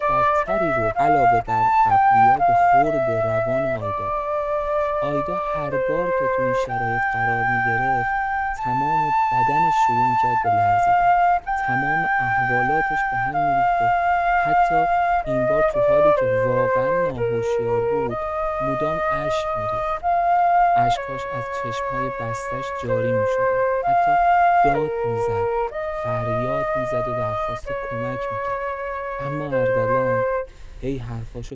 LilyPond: \new Staff \with { instrumentName = "flute" } { \time 4/4 \tempo 4 = 63 d''8 e''8 f''8 a''8 g''8 f''8 e''4 | d''2 c''4 g''4~ | g''4 a''2 f''4 | g''2 f''2 |
dis''8 d''8 c''4 ais'4 dis''4~ | dis''4 f''4 cis''2 | c''4 f''4 ais'4 dis''4~ | dis''4 cis''2 c''4 | }